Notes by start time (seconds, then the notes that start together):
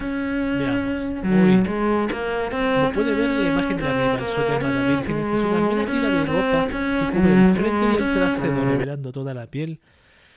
0.00 C#4
1.23 F#3
1.67 G#3
2.12 A#3
2.51 C4
2.94 C#4
3.80 C4
4.18 A#3
4.61 C#4
5.07 G#3
5.87 C#4
6.26 C4
6.71 C#4
7.13 F#3
7.58 G#3
7.99 C#4
8.38 C#3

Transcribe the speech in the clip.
Veamos, hoy como puede ver la imagen de arriba, el suéter mata vírgenes es una mera tira de ropa que cubre el frente y el trasero, revelando toda la piel